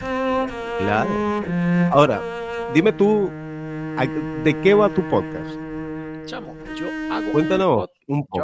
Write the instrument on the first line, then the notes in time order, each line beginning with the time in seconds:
cello
0.01 C4
0.48 A#3
0.94 G#3
1.46 F3
1.92 A#3
2.85 D#3
6.66 D#4